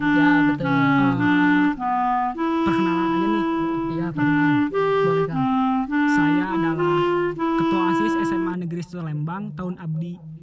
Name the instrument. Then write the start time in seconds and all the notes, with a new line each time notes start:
clarinet
0.00 D4
0.61 C#4
1.16 D4
1.76 B3
2.34 E4
4.14 D4
4.71 G4
5.30 C4
5.87 D4
6.47 E4
6.75 F4
7.36 E4